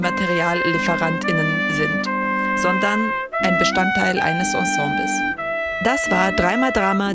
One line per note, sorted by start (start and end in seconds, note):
0.02 1.22 C5
1.22 2.05 D5
2.05 3.30 C5
3.32 3.72 E5
3.72 4.13 F#5
4.15 5.37 G5
5.37 7.02 E5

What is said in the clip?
MateriallieferantInnen sind, sondern ein Bestandteil eines Ensembles. Das war Dreimal Drama,